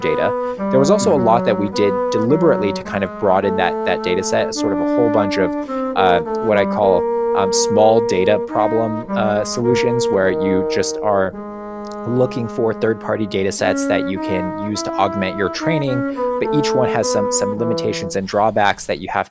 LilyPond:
\new Staff \with { instrumentName = "bassoon" } { \time 4/4 \tempo 4 = 106 b4 g4 fis4 b4 | fis4 gis4 a2 | d'2 c'8 ais8 a8 g8 | ais2. dis'4 |
g8 gis8 ais4 dis2 | gis1 | cis'4 dis'4 e'4. dis'8 | cis'8 b8 a4 b4 e4 | }